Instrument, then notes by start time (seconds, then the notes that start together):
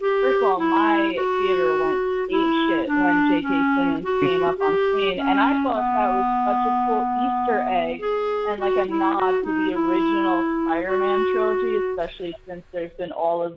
clarinet
0.00 G4
0.56 E4
1.14 F#4
2.29 E4
2.86 D4
3.41 C#4
4.02 F#4
4.57 G4
5.15 C#4
5.71 B3
7.99 G#4
8.57 F#4
8.87 E4
9.16 F#4
9.43 D#4
9.72 E4
10.84 F#4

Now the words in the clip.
First of all, my theater went eight shit when J.K. Simmons came up on screen, and I thought that was such a cool Easter egg and like a nod to the original Spider-Man trilogy, especially since there's been all of